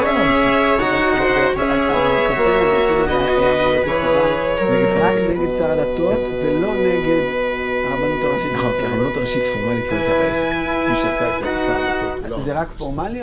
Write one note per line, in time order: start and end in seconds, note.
0.00 0.77 C#4
0.00 0.78 G#4
0.00 1.14 C#5
0.00 0.78 E5
0.77 1.53 D#4
0.77 1.56 F#4
0.77 1.54 F#5
1.18 1.54 C5
1.54 1.91 C#4
1.54 2.31 G#4
1.54 3.06 C#5
1.54 3.06 E5
1.91 2.29 B3
2.31 3.07 A#3
2.31 3.83 F#4
3.06 3.83 B3
3.06 4.56 B4
3.06 3.82 D#5
3.83 4.59 E3
3.83 4.58 G#4
3.83 5.36 C#5
4.56 5.34 F#3
4.56 9.90 F#4
4.56 5.32 A#4
5.34 9.89 B2
5.34 12.18 B4
5.34 9.89 D#5
9.89 10.65 E3
9.89 11.42 E4
9.89 11.41 G#5
10.65 11.41 E4
11.42 12.18 D#4
11.42 12.20 F#4
11.42 12.20 F#5